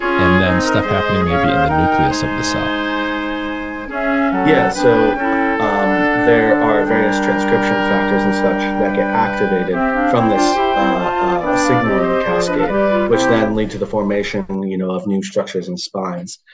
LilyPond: <<
  \new Staff \with { instrumentName = "flute" } { \time 4/4 \tempo 4 = 142 cis''4 dis''2 f''4 | g''4 gis''2.~ | gis''4~ gis''16 e''4 fis''4 g''8.~ | g''4~ g''16 fis''2~ fis''8.~ |
fis''16 g''2.~ g''8.~ | g''2. e''8 f''8 | g''2 a''4 g''8 f''8 | dis''4 d''8 dis''16 f''16 d''4 c''4 | }
  \new Staff \with { instrumentName = "oboe" } { \time 4/4 gis'4. ais'8 c''4 cis''8 c''8 | ais'4 c''2.~ | c''4~ c''16 gis'4 a'4 b'8.~ | b'16 a'2.~ a'8.~ |
a'16 ais'2.~ ais'8.~ | ais'4 b'2 g'4 | c''2. d''4~ | d''8 c''4 b'16 a'16 b'4 g'4 | }
  \new Staff \with { instrumentName = "clarinet" } { \time 4/4 f'4 dis'4 gis'2 | dis'1~ | dis'4~ dis'16 cis'2 d'8.~ | d'16 e'4 d'2~ d'8.~ |
d'1~ | d'2. c'8 d'8 | e'8 f'8 g'8 e'8 f'4 d'4 | g'4 gis'8 d'8 g'8 f'8 e'4 | }
  \new Staff \with { instrumentName = "bassoon" } { \time 4/4 cis'4 c'4 gis4 cis'4 | dis'4 gis2.~ | gis4~ gis16 cis'4 fis4 b8.~ | b16 cis'4 d'2 d8.~ |
d16 g2.~ g8.~ | g2. c'4~ | c'8 d'8 e'8 c'8 f'4 b4 | c'4 f4 g4 c4 | }
>>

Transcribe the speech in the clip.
and then stuff happening maybe in the nucleus of the cell? Yeah, so um, there are various transcription factors and such that get activated from this uh, uh, signaling cascade, which then lead to the formation, you know, of new structures and spines